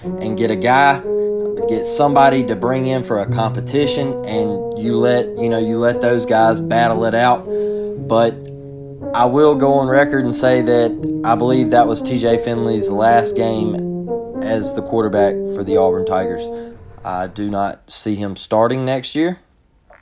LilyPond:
\new Staff \with { instrumentName = "tuba" } { \time 4/4 \tempo 4 = 115 fis2 gis4 ais4 | b4 fis4~ fis16 b,4 b8.~ | b16 ais4 gis4 ais4 b8.~ | b16 e4 fis4 gis4 cis8.~ |
cis4~ cis16 cis'4 c'8. d'4 | dis'4 dis4 dis'8 d'8 c'8 ais8 | gis8 g8 gis8 g8 f4 ais8 c'8 | cis'4 g4 a4 ais4 | }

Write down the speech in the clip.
and get a guy, get somebody to bring in for a competition, and you let you know you let those guys battle it out. But I will go on record and say that I believe that was T.J. Finley's last game as the quarterback for the Auburn Tigers. I do not see him starting next year.